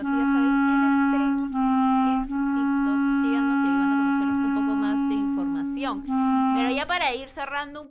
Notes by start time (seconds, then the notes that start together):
0.00 C#4
1.49 C4
2.26 C#4
6.04 C4